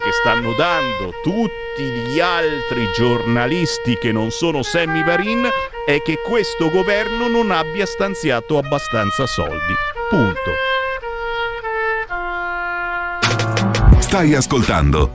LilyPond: \new Staff \with { instrumentName = "oboe" } { \time 4/4 \tempo 4 = 139 ais'4 c''4. ais'4.~ | ais'1~ | ais'2~ ais'8. gis'8 g'8.~ | g'16 c''4 ais'2~ ais'8.~ |
ais'1 | dis''2 d''4 ais'4 | c''4. ais'4. a'4 | f'1 | }